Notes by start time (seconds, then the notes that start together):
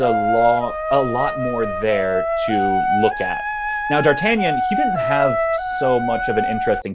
0.00 F5
0.60 D#5
1.87 E5
2.48 F#5
3.10 G#5
4.36 F#5
4.95 E5
5.57 F#5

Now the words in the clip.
a lot, a lot more there to look at. Now, D'Artagnan, he didn't have so much of an interesting